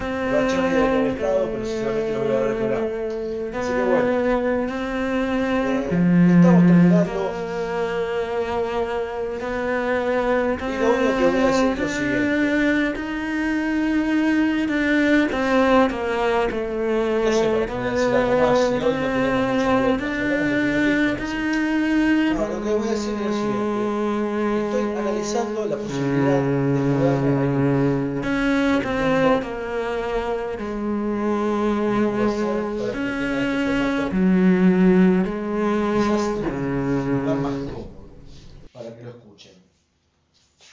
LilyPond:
\new Staff \with { instrumentName = "cello" } { \time 4/4 \tempo 4 = 51 c'4 a2 b4 | c'4 f4 ais2 | b4 c'4 d'4 dis'4~ | dis'8 d'8 c'8 ais8 a4 b4 |
c'4 d'4 dis'4 gis4~ | gis2 cis2 | cis'8 c'8 ais4 gis2 | cis'4 fis4 gis4 cis4 | }